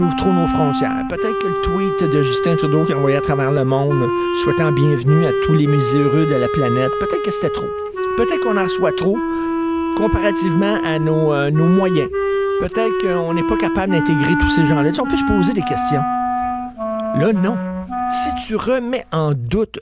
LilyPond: \new Staff \with { instrumentName = "clarinet" } { \time 4/4 \tempo 4 = 104 c'2 g'2~ | g'2~ g'8. f'4~ f'16~ | f'8. g'4 gis'2~ gis'16~ | gis'4.~ gis'16 fis'2 e'16~ |
e'1 | fis'4 g'4 fis'4 e'4 | d'2 cis'4 b4~ | b4 a4 fis4 b4 | }